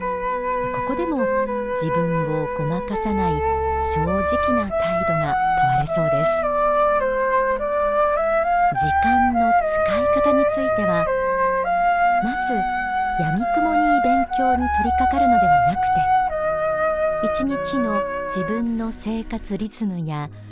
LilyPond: \new Staff \with { instrumentName = "flute" } { \time 4/4 \tempo 4 = 103 b'2 c''8 b'4.~ | b'4 a'2 d''4 | e''4 fis''4 e''4 d''4 | c''4 d''4 e''8 f''8 g''4 |
f''8 dis''8 d''4 dis''4 c''4 | f''4 fis''2 f''4~ | f''8 fis''8 gis''8 fis''8 f''4 fis''4 | dis''2 cis''2 | }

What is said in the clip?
う。ここでも自分をごまかさない正直な態度が問われそうです。時間の使い方についてはまずやみくもに勉強に取り掛かるのではなくて一日の自分の生活リズムや